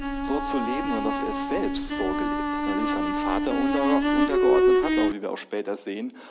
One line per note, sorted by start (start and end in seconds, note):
0.00 1.87 C#4
1.89 3.49 D4
3.49 4.03 C#4
4.03 4.29 D4
4.30 4.83 F#4
4.83 5.09 D#4